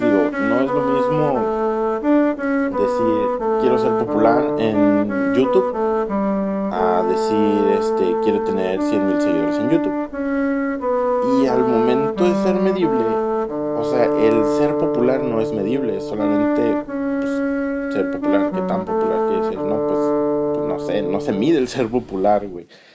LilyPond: \new Staff \with { instrumentName = "bassoon" } { \time 4/4 \tempo 4 = 89 d'8 cis'8 b4 a4 d'8 cis'8 | b4 a4 d4 d'8 cis'8 | b8 a8 g4 a2~ | a4 d'2 cis'4 |
b4 a4 g4 a4 | d1 | d'4 cis'2 d'8 fis8 | a4 d2. | }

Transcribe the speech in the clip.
digo, no es lo mismo decir quiero ser popular en YouTube a decir este quiero tener 100 mil seguidores en YouTube. Y al momento de ser medible, o sea, el ser popular no es medible, es solamente pues, ser popular. ¿Qué tan popular quiere ser? No, pues, pues no sé, no se mide el ser popular, güey.